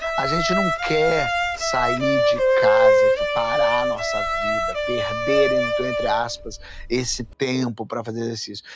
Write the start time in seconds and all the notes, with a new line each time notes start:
0.00 E5
0.78 F5
1.60 E5
2.00 D5
2.38 C5
3.16 D5
3.98 E5
4.74 D5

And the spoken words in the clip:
A gente não quer sair de casa e parar a nossa vida, perderem, muito entre aspas, esse tempo para fazer exercício.